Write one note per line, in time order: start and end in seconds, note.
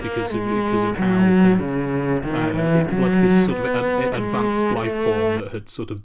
0.00 0.30 A#3
0.30 0.93 G#3
0.97 1.58 F#3
1.58 2.22 C#3
2.23 2.54 D#3
2.54 2.85 E3
2.91 3.49 F#3
3.49 4.13 B3
4.16 4.77 G#3
4.77 5.40 A3